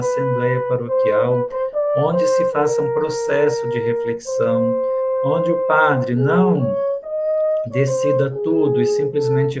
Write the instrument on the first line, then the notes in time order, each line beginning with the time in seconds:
horn
0.00 B4
0.87 C5
1.28 B4
1.50 C5
1.73 D5
2.11 C5
2.52 A#4
4.25 C5
6.15 G#4
6.57 C#5
7.02 D#5
7.70 C#5
7.86 C5
8.31 G#4
9.12 A4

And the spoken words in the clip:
assembleia paroquial, onde se faça um processo de reflexão, onde o padre não decida tudo e simplesmente